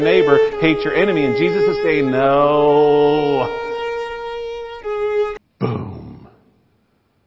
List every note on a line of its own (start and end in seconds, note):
0.00 0.52 A4
0.52 2.66 G#4
2.68 4.82 A#4
4.82 5.35 G#4